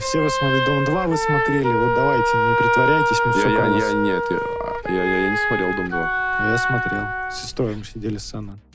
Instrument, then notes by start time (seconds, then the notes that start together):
oboe
0.00 C5
1.10 A4
1.63 A#4
4.83 G#4
5.90 F#4